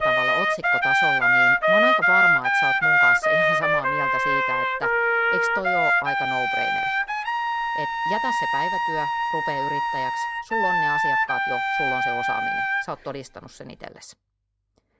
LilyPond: \new Staff \with { instrumentName = "trumpet" } { \time 4/4 \tempo 4 = 149 dis''4. f''8 g''4 f''4 | dis''4 f''4 g''4 f''4 | dis''4 d''8 c''2~ c''8 | ais'2 f''4 g''4~ |
g''4. gis''8 ais''2~ | ais''1~ | ais''2 a''2 | g''1 | }